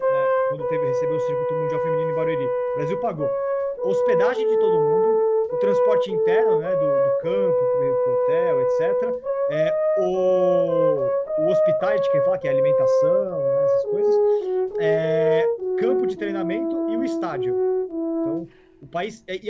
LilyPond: \new Staff \with { instrumentName = "horn" } { \time 4/4 \tempo 4 = 104 c''4 b'2.~ | b'4. cis''4 b'4 a'8~ | a'4. b'4 a'4 cis''8~ | cis''8 b'2.~ b'8 |
cis''8 dis''4 cis''4 c''8 cis''8 dis''8~ | dis''8 cis''4 c''4. cis''4 | gis'4 fis'8 gis'8 ais'4 fis'4 | e'2 fis'4 e'4 | }